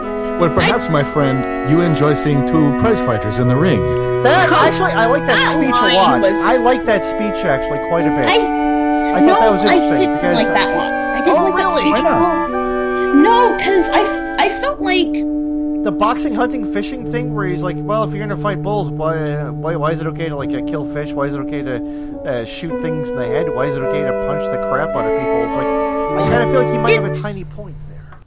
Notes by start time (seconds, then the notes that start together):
0.00 G#3 B3 G#4 E5
1.16 A#3 C#4 F#4
2.29 B3 D#5
3.41 B2 F#4 B4
4.55 E3 E4 G#5
5.70 E4
6.83 C#4 A4 E5
7.96 D4 F#5
10.21 B3 B4 G5
10.76 C#5
11.33 F#3 D5 A5
11.96 E4
12.46 B3 F#4 G5
13.63 C#4 E4 A4
13.88 D5
14.16 A4
14.71 D4 F#5
17.00 D3
20.40 D4
22.11 C#4
22.68 B3 B4
23.24 A3
23.80 G3 E5
24.93 A3 C#4 A4
25.50 D5
26.06 D3 F#4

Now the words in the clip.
Well, perhaps, my friend, you enjoy seeing two prize fighters in the ring. That actually, I like that, That speech a lot. was- I like that speech actually quite a bit. I I thought no, that was I interesting didn't because like that one. I didn't Oh, like really? that speech Why not? No, because I, I felt like the boxing, hunting, fishing thing, where he's like, "Well, if you're gonna fight bulls, why, why, why is it okay to like uh, kill fish? Why is it okay to uh, shoot things in the head? Why is it okay to punch the crap out of people?" It's like I kind of feel like he might have a tiny point there.